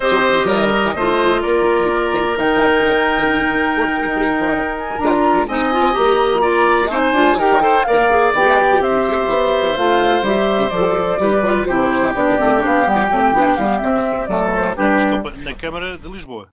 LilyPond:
<<
  \new Staff \with { instrumentName = "flute" } { \time 4/4 \tempo 4 = 126 dis''2. d''4~ | d''4 g''2.~ | g''2 gis''8 ais''4 gis''8~ | gis''8 ais''2 gis''4 g''8~ |
g''8 f''4 g''4 e''4.~ | e''8 f''4 e''4 d''4.~ | d''8 c''4 d''4 f''8 g''4~ | g''8 f''8 e''4 d''8 c''8 b'4 | }
  \new Staff \with { instrumentName = "oboe" } { \time 4/4 c''4 ais'4 c''4 ais'4~ | ais'1~ | ais'2.~ ais'8 dis''8~ | dis''4. d''4 c''4 ais'8 |
c''8 d''2 c''4.~ | c''2.~ c''8 b'8~ | b'8 g'2.~ g'8~ | g'2 a'4 g'4 | }
  \new Staff \with { instrumentName = "clarinet" } { \time 4/4 g'2 f'2~ | f'4 dis'2.~ | dis'2~ dis'8 f'4 dis'8 | f'8 g'4 f'4 dis'8 f'8 g'8 |
a'8 ais'8 gis'8 g'2~ g'8~ | g'8 f'4 g'4 a'4 g'8 | f'8 e'4 d'8 c'8 d'8 b8 c'8 | d'8 b8 c'4 a4 d'4 | }
  \new Staff \with { instrumentName = "bassoon" } { \time 4/4 c'4 g4 a4 ais4~ | ais4 dis2.~ | dis8 dis'2 d'4 c'8~ | c'8 ais2 c'8 d'8 dis'8~ |
dis'8 ais4 b4 c'4 b8~ | b8 a4 g4 f4 g8~ | g8 c4 b8 a8 b8 g8 a8 | b8 g8 c'4 fis4 g4 | }
>>